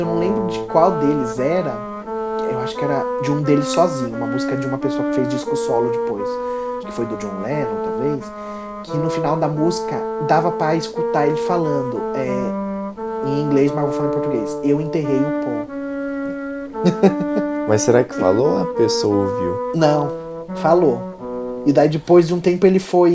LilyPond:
\new Staff \with { instrumentName = "bassoon" } { \time 4/4 \tempo 4 = 88 a,4 a4 gis4 a4 | b4 c'4 cis'4 d'4 | ais4 b4 gis4 a4 | gis4 e4 a2 |
ais4 b8 a8 g4 a4 | d2 d'4 cis'4~ | cis'8 a8 d'4. cis'8 b8 ais8 | b4 e4 fis4 b,4 | }